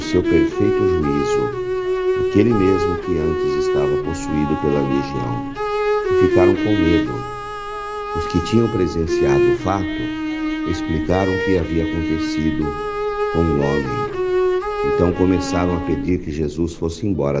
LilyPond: \new Staff \with { instrumentName = "viola" } { \time 4/4 \tempo 4 = 119 dis'8 e'8 fis'4 gis'4 fis'4~ | fis'4 gis'4 fis'2 | cis'2. gis'4 | fis'8 f'8 dis'4 gis'2~ |
gis'2 f'4 dis'4~ | dis'2 ais'4 dis'4~ | dis'4 gis'2 ais'8 gis'8 | fis'4 gis'4 cis'2 | }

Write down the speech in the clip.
seu perfeito juízo, aquele mesmo que antes estava possuído pela legião, e ficaram com medo. Os que tinham presenciado o fato explicaram o que havia acontecido com o homem então começaram a pedir que Jesus fosse embora